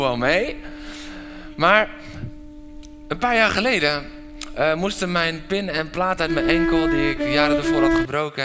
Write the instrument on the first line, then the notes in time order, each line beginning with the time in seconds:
viola
0.00 D4
6.27 E4
7.18 D4
7.62 E4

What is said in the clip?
wel mee. Maar een paar jaar geleden eh, moesten mijn pin en plaat uit mijn enkel, die ik jaren daarvoor had gebroken,